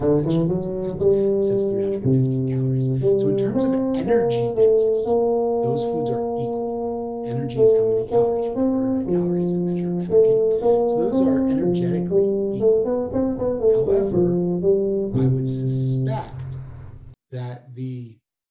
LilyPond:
\new Staff \with { instrumentName = "tuba" } { \time 4/4 \tempo 4 = 119 d8 e8 fis4 g2 | c2 g4 c'4 | ais4 a4 ais2~ | ais2. a4 |
ais4 c'4 f2 | a4 ais4 c'4 f4 | g4 a8 b8 c'8 b8 a8 g8 | f4 g4 c2 | }